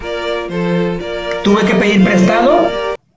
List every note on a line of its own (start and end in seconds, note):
0.00 0.48 A#3
0.00 1.46 F4
0.00 0.49 A#4
0.00 0.48 D5
0.48 0.98 F3
0.48 1.00 A4
0.48 0.98 C5
0.99 1.47 A#3
0.99 1.98 A#4
0.99 1.45 D5
1.45 1.71 A3
1.45 1.96 G4
1.45 1.95 D#5
1.71 1.95 G3
1.98 2.48 A3
1.98 2.72 F4
1.98 2.48 C5
1.98 2.20 F5
2.20 2.45 D#5
2.48 2.95 A#3
2.48 2.95 A#4
2.48 2.95 D5
2.72 2.95 G4